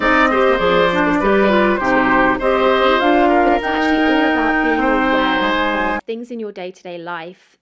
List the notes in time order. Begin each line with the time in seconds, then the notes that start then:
0.00 C4 D#4 D5 D#5
0.30 G4 C5
0.57 F3 G#4 D5
0.92 D4
1.19 G3 G4 B4
1.49 F4
1.76 C3 D#4 G4 C5
2.38 C4 G4 C5 D#5
2.99 D4 F4 F5
3.28 A#4
3.60 D#4 G5
4.76 C4 C5
5.40 G#3 G#5